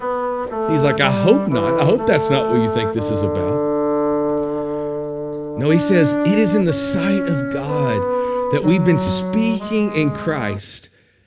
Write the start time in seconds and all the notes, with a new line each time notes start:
0.00 B3
0.50 A3
1.00 G3
1.49 E3
1.97 A3
2.94 D3
5.66 D4
6.66 C#4
7.65 B3
8.61 F#3
9.59 G#3